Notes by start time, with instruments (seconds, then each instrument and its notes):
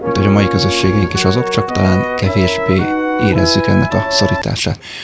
0.00 tuba A#3, trombone C#4, horn F4, trumpet C#5
1.13 tuba F#3, trombone F#4, horn A#4
1.67 tuba B3, horn B4, trumpet D#5
2.23 tuba C#4, trombone E4, horn A#4, trumpet E5
2.77 tuba D#4, trombone F#4, horn B4, trumpet F#5
3.33 tuba E4, trombone E4, trumpet G#5
3.89 tuba C#4, horn C#5, trumpet A5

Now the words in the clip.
mint hogy a mai közösségeink is azok, csak talán kevésbé érezzük ennek a szorítását.